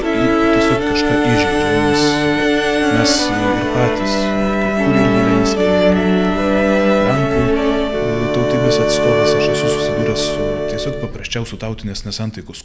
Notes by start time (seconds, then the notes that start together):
0.00 C#4 E4 A4 E5
0.78 D4 F#5
1.59 D3
2.42 D4
2.80 C#4
3.18 B3 B4
3.59 A3
3.98 G3 E5
4.77 C#4 A4
5.56 F#3 D4 D5
5.94 E5
6.32 G3 B4
7.15 A3 C#4 A4
7.55 D5
7.90 D3 A3 F#4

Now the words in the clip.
į, tiesiog kažką įžeidžia, nes mes ir patys, ir kaip Kurir Vilenski, ir kaip e, Lenkų e, tautybės atstovas, aš esu susidūręs su tiesiog paprasčiausiu tautinės nesantaikos